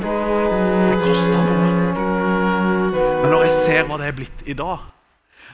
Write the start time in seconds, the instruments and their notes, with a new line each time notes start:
0.00 cello G#3, trombone D#4, violin G#4, oboe B4
0.50 cello F#3
0.98 cello F3, trombone C#4
1.94 cello F#3, violin F#4, oboe A#4
2.91 cello D#3, trombone B3, oboe B4